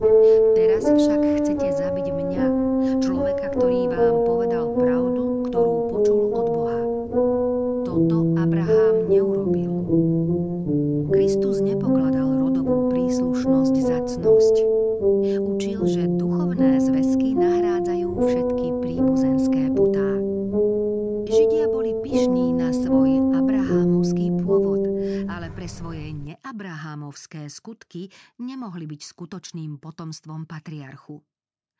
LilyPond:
\new Staff \with { instrumentName = "tuba" } { \time 4/4 \tempo 4 = 76 a4 d'4 cis'4 c'4 | cis'8 b8 ais4 b4 ais8 gis8 | ais4 b4 e4 a8 g8 | f8 e8 f8 d8 g4 c'4 |
b4 c'8 b8 a4 g4 | f4 c'4 f'4 b4 | c'4 g4 gis4 a4 | b4 c'4 f4 g4 | }